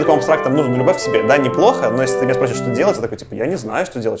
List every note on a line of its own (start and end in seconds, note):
0.00 0.50 G3
0.00 0.25 G4
0.00 0.26 B4
0.00 0.53 D5
0.27 0.52 F4
0.27 0.50 A4
0.50 0.75 C4
0.50 0.75 E4
0.50 0.99 G4
0.50 1.53 E5
0.75 1.01 B3
0.75 1.00 D4
0.99 1.25 A3
0.99 2.03 C4
0.99 1.99 A4
1.25 1.50 G3
1.51 2.01 F3
1.51 2.52 D5
2.02 2.51 G3
2.02 2.51 B3
2.02 3.03 G4
2.51 3.01 C3
2.51 3.01 G3
2.51 3.02 E5